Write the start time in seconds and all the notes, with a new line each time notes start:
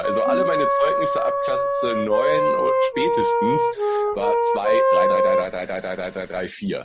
0.00 C#5
2.08 C5
2.91 A#4
3.74 G#4
4.17 A#4
4.62 C5